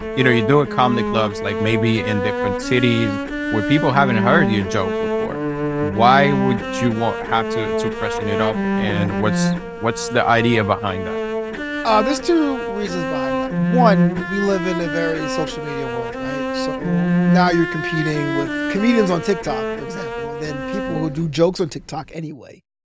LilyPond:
\new Staff \with { instrumentName = "cello" } { \time 4/4 \tempo 4 = 91 a4 gis4 a4 b4 | cis'4 d'4 g4 a4 | d4 g4 c'8 ais8 a4 | ais8 a8 g8 f16 g16 f8 ais4.~ |
ais8 a4 d'8 c'8 ais4 c'8~ | c'8 f4 f'8 e'8 d'8 c'8 ais8~ | ais8 c'4 f4 f'4 e'8 | d'8 c'8 ais8 a8 ais4 c'4 | }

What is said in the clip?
you know, you're doing comedy clubs like maybe in different cities where people haven't heard your joke before. Why would you want have to to freshen it up? And what's what's the idea behind that? Uh, there's two reasons behind that. One, we live in a very social media world, right? So now you're competing with comedians on TikTok, for example, and then people who do jokes on TikTok anyway.